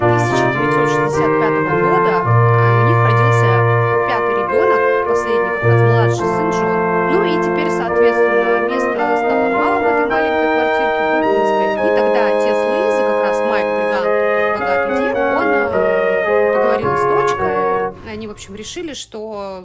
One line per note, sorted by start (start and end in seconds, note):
0.00 0.28 A#2
0.00 0.28 D4
0.00 0.54 F4
0.00 1.12 D5
0.29 0.56 C3
0.29 0.55 D#4
0.55 1.12 D3
0.55 1.11 F4
0.55 1.69 A#4
1.12 1.70 D#3
1.12 1.66 G4
1.12 2.24 C5
1.66 2.24 F3
1.66 5.58 F4
1.66 2.25 A4
2.24 3.91 A#2
2.24 4.50 A#4
2.24 4.47 D5
3.91 4.47 A#3
4.47 5.04 A3
4.47 5.04 C5
4.47 5.06 C5
5.04 5.61 A#3
5.04 5.61 A#4
5.04 6.17 D5
5.61 6.18 A#2
5.61 6.17 A#3
5.61 8.98 F4
6.19 7.87 F3
6.19 7.86 A3
6.19 7.86 C5
7.86 8.68 A#3
7.86 9.26 A#3
7.86 8.68 D5
8.68 8.96 C4
8.68 8.96 D#5
8.97 9.23 D4
8.97 11.77 A#4
8.97 10.09 F5
9.23 9.54 C4
9.23 9.51 D#4
9.52 9.81 D4
9.52 9.80 F4
9.81 10.09 A#3
9.81 10.09 D4
10.09 14.02 D#4
10.09 11.23 D#4
10.09 11.21 G5
11.22 11.77 G3
11.22 11.77 A#5
11.77 14.58 G#3
11.77 14.57 C5
11.77 14.01 G#5
14.02 15.14 G#4
14.02 14.58 D#5
14.58 14.86 C#4
14.58 16.27 C#5
14.58 14.87 F5
14.87 15.13 C4
14.87 14.99 F#5
14.99 15.13 G#5
15.13 15.39 A#3
15.13 15.70 C#4
15.13 15.40 F#5
15.39 15.67 G#3
15.39 15.68 F5
15.71 16.25 F#3
15.71 16.23 A#4
15.71 16.81 D#5
16.23 16.81 G#3
16.23 16.52 G#4
16.23 16.81 C5
16.54 16.82 F#4
16.81 17.38 C#3
16.81 17.37 F4
16.81 17.37 G#4
16.81 17.93 C#5
17.37 17.95 F#3
17.37 17.93 F#4
17.37 17.95 A#4